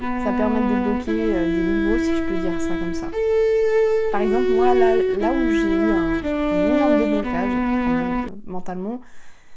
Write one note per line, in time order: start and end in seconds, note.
0.00 1.03 B3
1.07 3.12 E4
3.12 4.13 A4
4.13 5.17 F#4
5.20 6.23 E4
6.23 7.23 D4
7.23 8.27 B3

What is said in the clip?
Ça permet de débloquer euh, des niveaux, si je peux dire ça comme ça. Par exemple, moi, là, où j'ai eu un, énorme déblocage, quand même, euh, mentalement,